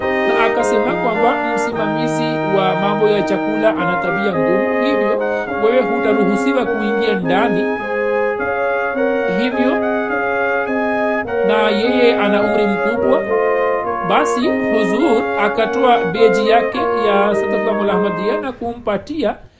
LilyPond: <<
  \new Staff \with { instrumentName = "trumpet" } { \time 4/4 \tempo 4 = 104 dis''4 f''2 g''4~ | g''2~ g''8 f''4 dis''8~ | dis''4 fis''8 f''2 fis''8~ | fis''8 gis''2 f''4 fis''8~ |
fis''8 gis''8 fis''8 f''4 gis''4 fis''8~ | fis''4. f''4 dis''4. | cis''4 dis''4 f''4 fis''4 | f''8 dis''8 cis''4 dis''8. cis''16 c''4 | }
  \new Staff \with { instrumentName = "horn" } { \time 4/4 g'4 c''8 gis'8 ais'2~ | ais'2.~ ais'8 c''8~ | c''4. gis'2 ais'8~ | ais'8 gis'4 c''4 cis''4.~ |
cis''8 dis''4 cis''4 dis''4 cis''8~ | cis''8 dis''4. cis''4 c''4 | ais'4 gis'2 ais'4 | c''4 ais'2 gis'4 | }
  \new Staff \with { instrumentName = "trombone" } { \time 4/4 dis'2 d'4 dis'4~ | dis'2~ dis'8 f'8 g'8 gis'8~ | gis'4 dis'8 cis'2~ cis'8~ | cis'8 dis'4 gis'2 ais'8~ |
ais'8 gis'2. ais'8~ | ais'8 gis'2 ais'8 f'4~ | f'4 dis'4 cis'2 | c'4 f'4 dis'2 | }
  \new Staff \with { instrumentName = "tuba" } { \time 4/4 c'8 ais8 gis8 f8 ais4 dis4~ | dis4. dis'4 cis'4 c'8~ | c'8 gis4 cis'4 c'4 ais8~ | ais8 c'4 gis4 cis'4 c'8 |
ais8 c'4 cis'4 c'4 ais8~ | ais8 c'4 cis'4 g8 a4 | ais4 c'4 cis'4 ais4 | a4 ais8 gis8 g4 gis4 | }
>>